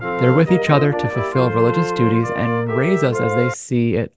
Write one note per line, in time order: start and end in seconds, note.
0.00 0.45 F3
0.00 0.46 C4
0.00 0.45 A4
0.00 0.44 F5
0.45 0.65 G3
0.45 0.66 A#3
0.45 0.67 A#4
0.45 0.90 D#5
0.65 0.87 A3
0.65 0.88 C4
0.65 1.11 F4
0.91 1.35 A#3
0.91 1.13 D4
0.91 1.34 D5
1.12 1.31 E4
1.12 1.34 G4
1.31 2.24 F3
1.31 2.65 F4
1.31 2.23 A4
1.31 2.22 C5
2.22 2.66 A#3
2.22 3.11 A#4
2.22 2.66 D5
2.66 2.88 A3
2.66 3.11 G4
2.66 3.11 E5
2.88 3.07 G3
3.07 3.52 A3
3.07 3.54 F4
3.07 3.54 C5
3.14 3.54 F5